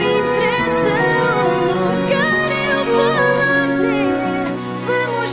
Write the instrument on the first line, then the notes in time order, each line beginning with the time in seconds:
bassoon
0.01 B3
0.57 E3
1.12 B3
1.72 F#3
2.30 G#3
2.84 A#3
3.14 B3
3.44 C#4